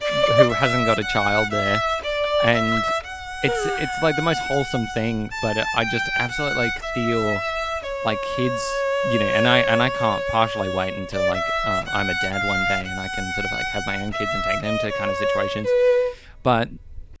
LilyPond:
\new Staff \with { instrumentName = "violin" } { \time 4/4 \tempo 4 = 119 d''4 e''4 fis''4 e''4 | d''4 e''4 fis''2~ | fis''2~ fis''8 a''4 g''8~ | g''8 fis''4 e''2 cis''8~ |
cis''1~ | cis''2 d''8 e''4 fis''8~ | fis''8 f''4 fis''2~ fis''8 | e''4 dis''8 cis''4. b'4 | }